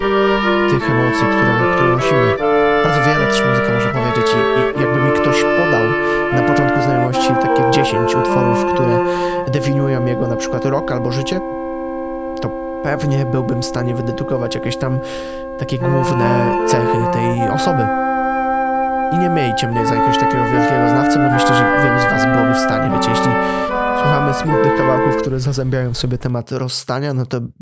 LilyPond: <<
  \new Staff \with { instrumentName = "flute" } { \time 4/4 \tempo 4 = 76 d''4 cis''4 d''8 e''8 f''4 | e''2 d''2 | f''4 g''4 a''2 | g''1~ |
g''1 | a''2 g''2~ | g''4 a''4 f''4. d''8 | e''4 d''2 c''4 | }
  \new Staff \with { instrumentName = "oboe" } { \time 4/4 ais'4 a'4. cis''8 d''4~ | d''4 cis''4 a'2~ | a'4 c''2.~ | c''1~ |
c''1~ | c''1~ | c''4 a'2 g'4~ | g'4 a'4 b'4 a'4 | }
  \new Staff \with { instrumentName = "clarinet" } { \time 4/4 g'8 f'8 e'4 f'8 g'8 a'4 | ais'4 a'8 g'8 f'2~ | f'4 e'4 f'2 | e'1~ |
e'1 | f'2 e'2~ | e'2 d'2 | c'2 b4 e'4 | }
  \new Staff \with { instrumentName = "bassoon" } { \time 4/4 g4 a8 g8 f8 e8 d4 | g4 a4 d2 | d'4 c'8 ais8 a8 g8 f4 | c'1~ |
c'1 | f8 g8 a8 f8 c'2~ | c'4 cis'4 d'4 b4 | c'4 fis4 gis4 a4 | }
>>